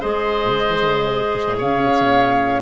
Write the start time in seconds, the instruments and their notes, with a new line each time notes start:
0.00 bassoon G#3, clarinet G#4, oboe C5, flute D#5
1.57 bassoon C#4, oboe C#5, flute F5